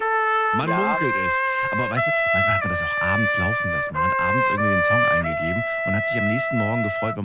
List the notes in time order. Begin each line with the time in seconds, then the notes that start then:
0.00 A4
0.66 C5
1.95 E5
2.60 D5
3.94 C5
4.57 D5
5.23 E5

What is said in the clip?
Man ja. munkelt es. Aber weißt du, manchmal hat man das auch abends laufen lassen. Man hat abends irgendwie den Song eingegeben und hat sich am nächsten Morgen gefreut, wenn